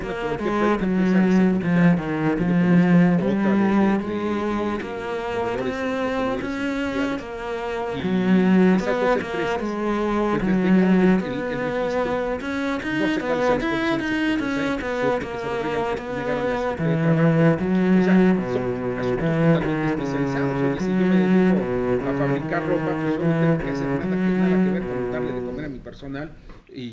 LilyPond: \new Staff \with { instrumentName = "cello" } { \time 4/4 \tempo 4 = 75 ais8 gis8 fis4 f8 dis8 f4 | g4 gis4 ais4 c'4 | cis'4 ais4 fis4 b8 ais8 | gis4 fis4 b4. cis'8 |
dis'8 b8 e'8 dis'8 cis'8 b8 ais4 | b4 e4 fis4 b,4 | e8 dis8 cis4 fis4 b,8 cis8 | dis4 e8 cis8 fis4 b,4 | }